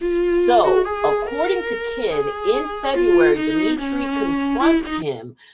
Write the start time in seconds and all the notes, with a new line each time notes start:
0.01 F4
0.64 F#4
0.84 G#4
1.26 A#4
2.10 G#4
2.94 F4
3.35 D#4
3.77 C#4
4.60 E4
4.86 D#4